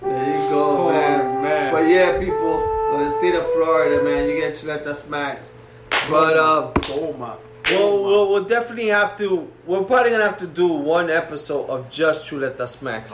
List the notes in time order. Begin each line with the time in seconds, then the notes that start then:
0.02 G4
2.27 A4
3.43 B4
4.53 A4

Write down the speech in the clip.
There you go, Oh, man. man. But yeah, people, the state of Florida, man, you get chuleta smacks. But uh, Oh my. We'll, we'll, we'll definitely have to. We're probably gonna have to do one episode of just chuleta smacks.